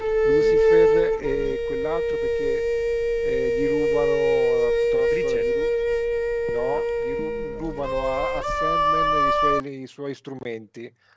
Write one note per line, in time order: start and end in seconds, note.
0.00 1.20 A4
1.23 7.83 A#4
7.83 8.42 C5
8.42 9.60 D5